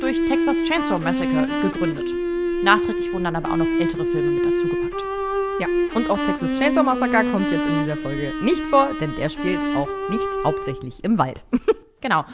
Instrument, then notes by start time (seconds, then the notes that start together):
viola
0.00 E4
0.74 D4
1.01 C4
1.47 D4
1.75 E4
1.94 F4
3.44 E4
3.94 F4
4.91 G4
5.64 F4
5.91 D#4
6.14 D4
6.38 C4
6.90 B3
7.37 D4
7.87 D#4
9.36 D4
9.84 G4